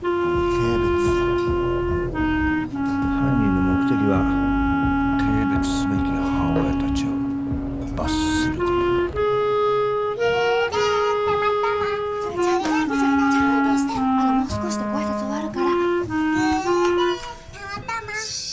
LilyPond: \new Staff \with { instrumentName = "clarinet" } { \time 4/4 \tempo 4 = 112 f'1 | dis'4 cis'2.~ | cis'1~ | cis'2. dis'4 |
f'4 gis'2 ais'4 | gis'2. f'8 dis'8 | cis'2 c'4 gis4~ | gis4 f'4 dis'4 f'4 | }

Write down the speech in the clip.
軽蔑。犯人の目的は軽蔑すべき母親たちを罰すること。たまたま。それじゃあちゃんとして。あのもう少しでご挨拶終わるから